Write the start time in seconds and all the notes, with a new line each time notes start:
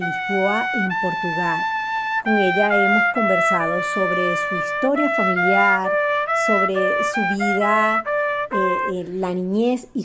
0.00 F#5
0.89 A5
2.24 G5
2.69 F5
3.14 E5
3.59 D5
4.94 E5
5.35 F5
5.83 D5
6.26 E5
6.74 D5
7.13 G5
7.39 F5
7.60 E5
8.05 D5
8.51 C5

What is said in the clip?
Lisboa, en Portugal. Con ella hemos conversado sobre su historia familiar, sobre su vida, eh, la niñez y